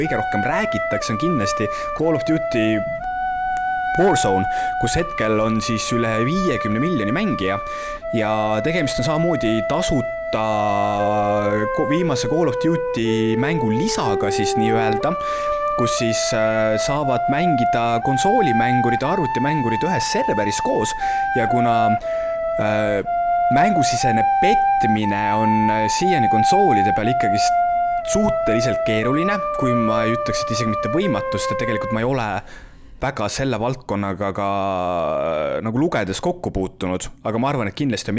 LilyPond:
\new Staff \with { instrumentName = "flute" } { \time 4/4 \tempo 4 = 60 fis''8 e''8 d''4 e''4 fis''4~ | fis''4 d''2. | e''2. c''4 | b'4 a'4 g'4 d''4 |
e''4 f''4 g''4 a''4~ | a''4 g''8 f''8 e''4 f''4 | g''4 a''4 g''4 f''4 | e''4 d''2 c''4 | }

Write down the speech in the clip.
kõige rohkem räägitakse, on kindlasti Call of Duty Warzone, kus hetkel on siis üle viiekümne miljoni mängija. Ja tegemist on samamoodi tasuta viimase Call of Duty mängu lisaga siis nii-öelda kus siis äh, saavad mängida konsoolimängurid ja arvutimängurid ühes serveris koos. Ja kuna äh, mängusisene petmine on äh, siiani konsoolide peal ikkagist suhteliselt keeruline, kui ma ei ütleks, et isegi mitte võimatu, sest et tegelikult ma ei ole väga selle valdkonnaga ka äh, nagu lugedes kokku puutunud, aga ma arvan, et kindlasti on